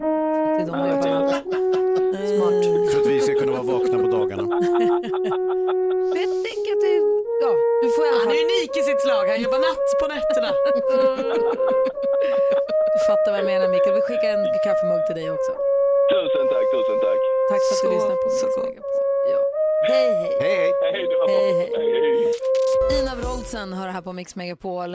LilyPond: \new Staff \with { instrumentName = "horn" } { \time 4/4 \tempo 4 = 83 dis'4 cis'4 fis'4 gis'4~ | gis'4 fis'4 f'4 fis'4~ | fis'4 gis'4 ais'2 | cis''4 c''8 cis''8 dis''8 cis''8 c''8 ais'8 |
c''8 cis''4 dis''4 cis''4 dis''8~ | dis''4 cis''16 c''16 cis''4 c''4.~ | c''2 cis''4 dis''4 | cis''4 c''4 ais'4 c''4 | }